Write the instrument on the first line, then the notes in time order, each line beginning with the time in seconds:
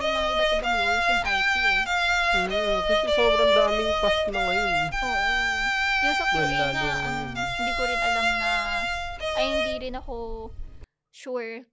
violin
0.00 D#5
0.63 F5
1.24 G5
1.85 F5
2.50 D#5
3.07 D5
3.67 D#5
4.33 F5
4.91 G5
7.35 F5
9.20 D#5